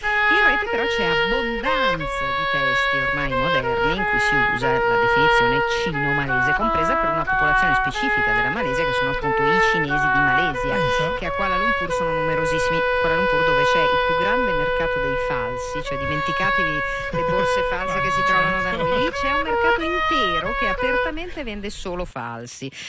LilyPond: \new Staff \with { instrumentName = "oboe" } { \time 4/4 \tempo 4 = 91 gis'4 ais'4. c''8 cis''4~ | cis''4 c''8 ais'8 gis'4 ais'4~ | ais'4 gis'8 fis'8 e'4 fis'4 | gis'4 b'4 a'4 fis'4 |
b'4 cis''4 b'2~ | b'1 | cis''2 b'4 cis''4~ | cis''8 b'8 cis''8 ais'8 dis''4 cis''8 b'8 | }